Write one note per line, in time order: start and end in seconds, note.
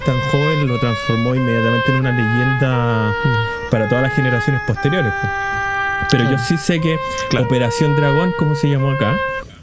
0.00 0.66 C5
0.66 1.34 C#5
1.35 2.02 C5
2.02 2.69 G#4
2.70 3.71 A#4
3.72 4.73 G#4
4.75 6.75 G4
6.75 7.41 C5
7.41 8.76 A#4
8.77 9.43 C5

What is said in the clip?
tan joven lo transformó inmediatamente en una leyenda Mm. para todas las generaciones posteriores. po. Pero yo sí sé que Claro. Operación Dragón, como se llamó acá,